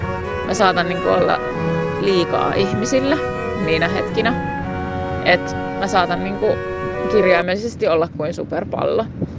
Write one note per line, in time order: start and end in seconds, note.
0.00 0.22 F#3
0.00 1.52 F#4
0.00 0.23 A#4
0.00 1.02 C#5
0.22 0.48 G#3
0.22 0.49 B4
0.52 0.77 A#3
0.52 1.28 C#5
0.77 1.02 F#3
1.02 1.54 B3
1.02 1.53 D#5
1.28 2.02 B4
1.52 2.04 E3
1.52 2.03 G#4
1.52 2.56 C#5
2.02 2.55 F#3
2.02 3.57 F#4
2.02 2.54 A#4
2.54 3.07 B2
2.54 4.59 B4
2.54 4.09 D#5
3.10 3.33 B3
3.33 3.59 A#3
3.57 3.84 G#3
3.57 4.08 G#4
3.85 4.11 F#3
4.11 4.62 F3
4.11 6.41 C#4
4.11 4.62 G#5
4.62 6.93 F#3
4.62 6.93 A#4
4.62 6.42 F#5
6.41 7.42 F#4
6.41 6.93 C#5
6.93 7.42 B3
6.93 7.42 B4
6.93 7.42 D5